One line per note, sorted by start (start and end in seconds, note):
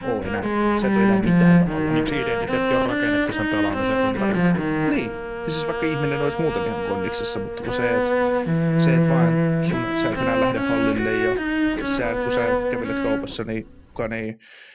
0.01 0.21 C4
0.25 0.42 A#3
0.42 0.82 G#3
0.82 1.23 G3
1.25 1.66 F3
1.66 2.07 D#3
2.08 2.48 A#3
2.48 2.89 C4
2.89 3.30 D4
3.31 3.73 D#4
3.73 4.14 C4
4.16 4.34 G3
4.34 4.55 F3
4.57 4.94 D#3
4.94 7.63 A#3
7.66 8.46 B3
8.46 9.70 E3
9.72 10.13 E4
10.15 10.55 C4
10.55 10.96 C#4
10.98 11.37 F#4
11.37 11.78 D#4
11.80 12.01 C#4
12.01 12.84 B3
12.84 13.25 C#4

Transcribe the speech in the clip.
ole enää, sä et ole enää mitään tavallaan. Niin se identiteetti on rakennettu sen pelaamisen ympärillä. Niin, ja siis vaikka ihminen olisi muuten ihan kondiksessa, mutta kun se, että, se, että vaan sun, sä et enää lähde hallille ja sä, kun sä kävelet kaupassa, niin kukaan ei